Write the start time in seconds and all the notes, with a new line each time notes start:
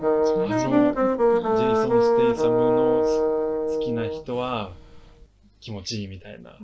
0.00 D#3
0.48 D#4
0.69 D4
0.95 C4
1.17 A#3
1.42 A3
1.88 A#3
2.35 D#3